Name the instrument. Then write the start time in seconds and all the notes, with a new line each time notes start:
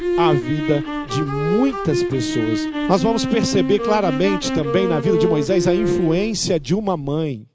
viola
0.00 F4
0.42 D#4
0.85 D4
1.08 G4
1.27 G#4
1.72 G4
1.89 F4
2.13 D#4
2.72 D4
2.96 C4
3.78 A#3
4.03 C4
4.23 D4
4.41 C4
4.63 A#3
5.03 A3
5.48 F3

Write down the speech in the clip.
a vida de muitas pessoas. Nós vamos perceber claramente também na vida de Moisés a influência de uma mãe.